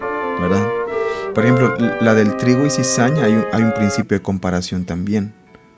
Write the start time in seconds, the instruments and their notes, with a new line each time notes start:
0.00 tuba D4, trombone F4, horn A4, trumpet D5
0.21 tuba C4
0.44 tuba A#3, horn A#4
0.86 tuba A3, trombone G4, trumpet E5
1.13 tuba G3
1.33 tuba A3, trombone C4, horn C5, trumpet F5
1.78 tuba B3, trombone G4, horn D5, trumpet G5
2.22 tuba C4, horn C5, trumpet D#5
3.14 tuba G#3, trombone G#4
3.58 tuba C#4, horn C#5, trumpet F5